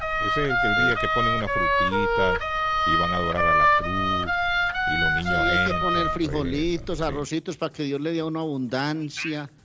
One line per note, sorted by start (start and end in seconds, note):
0.00 0.48 D#5
0.48 0.95 F5
0.95 1.43 D#5
1.46 1.91 C#5
1.91 2.38 A#4
2.40 3.35 D#5
3.36 3.82 D5
3.82 4.26 D#5
4.26 4.73 F5
4.73 5.21 F#5
5.24 5.69 F5
5.69 6.17 D#5